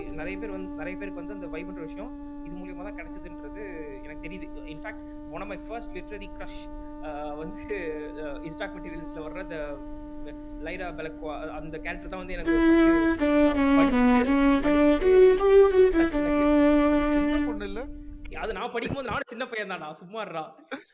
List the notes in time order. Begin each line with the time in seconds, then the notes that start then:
0.00 D4
12.45 E4
13.19 D4
13.54 C#4
13.91 B3
14.24 C#4
14.63 D4
15.00 F#4
15.39 G4
15.72 F#4
15.92 E4
16.12 D4